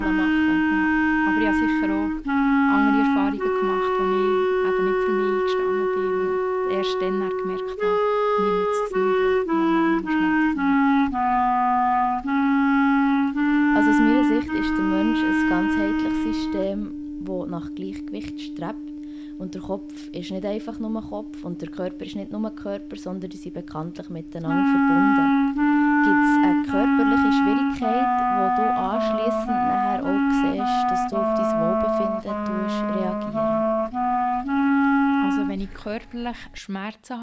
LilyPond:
\new Staff \with { instrumentName = "clarinet" } { \time 4/4 \tempo 4 = 54 dis'2 cis'4 fis'4~ | fis'2. gis'4 | fis'8 e'8 dis'8 cis'8 b4 cis'4 | d'4 dis'2 d'4~ |
d'1~ | d'2 cis'4 d'4 | cis'4 b4 a8 b8 cis'8 b8 | a4 gis4 a8 b8 cis'4 | }